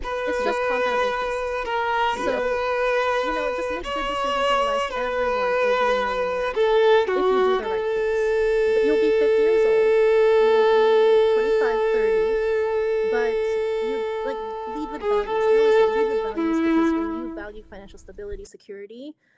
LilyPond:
\new Staff \with { instrumentName = "violin" } { \time 4/4 \tempo 4 = 110 b'2. ais'4 | b'2. cis''4~ | cis''4 b'2. | a'4 fis'4 a'2~ |
a'1~ | a'1~ | a'2.~ a'8 gis'8 | a'2 e'2 | }